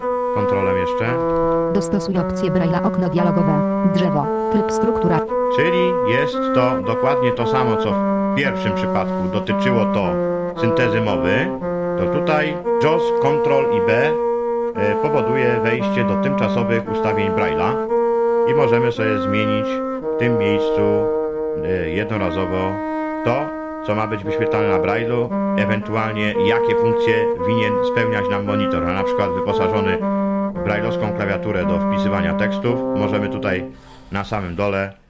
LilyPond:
\new Staff \with { instrumentName = "bassoon" } { \time 4/4 \tempo 4 = 57 b4 e4 fis4 g4 | a4 b4 c'8 b8 a8 g8 | fis4 g8 f8 e8 c8 f4 | ais2 a4 g4 |
a4 ais4 c'4 dis4~ | dis4 dis'2 dis4 | g8 gis8 ais4 b4 c'8 b8 | a8 g8 f4 g4 c4 | }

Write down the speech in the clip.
kontrolem jeszcze? Dostosuj opcje Braille'a okno dialogowe. Drzewo. Tryb struktura. Czyli jest to dokładnie to samo, co w pierwszym przypadku dotyczyło to syntezy mowy, to tutaj JOS, Ctrl i B e, powoduje wejście do tymczasowych ustawień Braille'a i możemy sobie zmienić tym miejscu e, jednorazowo to, co ma być wyświetlane na Braille'u, ewentualnie jakie funkcje winien spełniać nam monitor, a na przykład wyposażony w brailleowską klawiaturę do wpisywania tekstów, możemy tutaj na samym dole